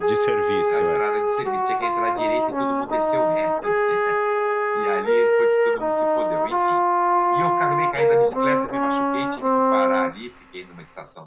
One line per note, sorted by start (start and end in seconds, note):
0.00 1.45 G#4
1.45 1.81 F#4
1.81 2.16 F4
2.16 2.51 D#4
2.51 2.87 C#4
2.89 3.62 D#4
3.63 5.04 G#4
5.04 5.77 A#4
5.80 6.51 D#4
6.51 7.95 F4
7.95 8.31 A#3
8.32 8.68 C4
8.69 9.40 C#4
9.40 10.12 C4